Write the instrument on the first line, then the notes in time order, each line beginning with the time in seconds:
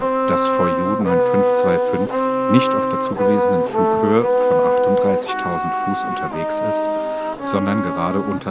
trombone
0.00 C4
1.04 B3
2.10 C4
3.17 B3
3.70 A3
4.20 B3
5.27 F#4
6.31 D#4
7.37 C#4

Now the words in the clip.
dass VU 9525 nicht auf der zugewiesenen Flughöhe von 38.000 Fuß unterwegs ist, sondern gerade unter